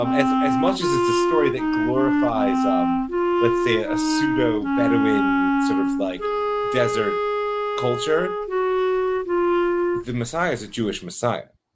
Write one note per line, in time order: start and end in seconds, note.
0.00 0.77 C4
0.78 1.54 F4
1.54 1.92 D#4
1.92 2.30 D4
2.31 3.08 C4
3.09 3.83 F4
3.83 4.60 D#4
4.60 6.14 C#4
6.18 8.48 G#4
8.48 9.24 F#4
9.25 10.02 F4